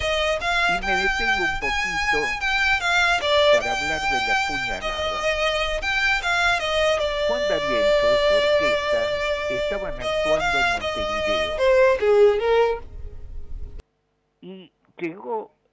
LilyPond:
\new Staff \with { instrumentName = "violin" } { \time 4/4 \tempo 4 = 150 dis''4 f''4 g''2 | gis''2 g''4 f''4 | d''4 g''2. | dis''2~ dis''8 g''4 f''8~ |
f''8 dis''4 d''2~ d''8~ | d''1~ | d''4 dis''4 f''4 dis''4~ | dis''4 c''4 gis'4 ais'4 | }